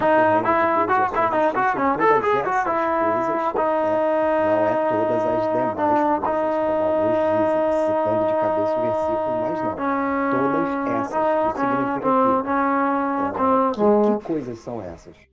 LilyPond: \new Staff \with { instrumentName = "trombone" } { \time 4/4 \tempo 4 = 135 dis'4 e'4 fis'8 e'8 dis'8 fis'8 | cis'8 a'8 gis'8 fis'8 e'2 | dis'1~ | dis'4 d'4 dis'2~ |
dis'1~ | dis'2 cis'2~ | cis'4 dis'4 cis'4 c'4 | cis'2 c'4 gis4 | }